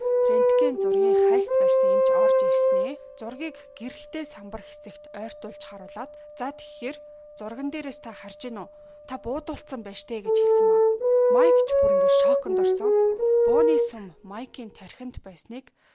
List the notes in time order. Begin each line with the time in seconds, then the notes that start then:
0.00 B4
0.74 G4
1.46 C5
2.90 D5
10.24 A4
11.00 B4
11.67 C#5
12.45 F#4
12.79 G#4
13.18 A#4